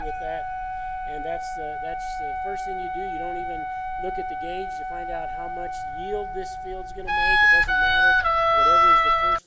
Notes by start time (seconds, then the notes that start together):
0.00 F#5
7.06 G#5
7.67 F#5
8.23 E5